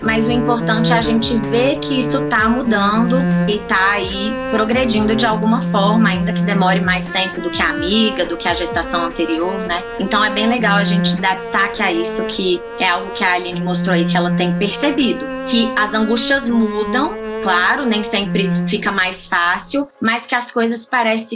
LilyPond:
\new Staff \with { instrumentName = "cello" } { \time 4/4 \tempo 4 = 102 d4 e8. d16 cis4 d4 | a8 g8 f4 ais4 c'4 | c4 f2. | f'8 e'8 d'8 c'8 ais4 c'8 ais8 |
a8 ais8 c'4 f4 ais4 | a4 ais2 f4~ | f4 ais8 c'4. cis'4 | gis4 a4 ais4 f4 | }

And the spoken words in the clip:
Mas o importante é a gente ver que isso tá mudando e tá aí progredindo de alguma forma, ainda que demore mais tempo do que a amiga, do que a gestação anterior, né? Então é bem legal a gente dar destaque a isso, que é algo que a Aline mostrou aí que ela tem percebido. Que as angústias mudam, claro, nem sempre fica mais fácil, mas que as coisas parece